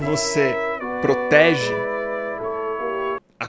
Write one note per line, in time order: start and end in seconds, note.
0.00 0.80 C#4
0.00 0.81 E4
0.00 0.79 A#4
0.00 0.80 E5
0.79 1.59 B3
0.79 1.60 F#4
0.79 2.38 B4
0.79 2.40 D5
1.59 2.39 G#3
1.59 3.18 E4
2.38 2.79 A3
2.38 2.78 A4
2.38 3.18 C#5
2.79 3.18 A#3
2.79 3.18 G4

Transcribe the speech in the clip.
você protege a